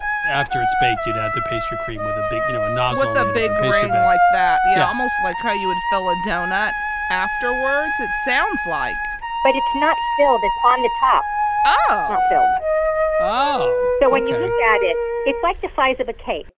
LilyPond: \new Staff \with { instrumentName = "flute" } { \time 4/4 \tempo 4 = 124 gis''4 fis''4 e''2 | dis''2 cis''4 dis''4 | f''4 fis''4 gis''4 ais''4~ | ais''4 gis''2.~ |
gis''2. ais''4~ | ais''2. gis''4~ | gis''4 fis''4 dis''4. cis''8 | b'4 ais'2. | }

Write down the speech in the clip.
After it's baked, you'd add the pastry cream with a big, you know, a nozzle with on a the end of big a pastry ring bag. like that. Yeah, Yeah. almost like how you would fill a donut afterwards. It sounds like. But it's not filled, it's on the top, Oh. not filled. oh. So when you look at it, it's like the size of a cake.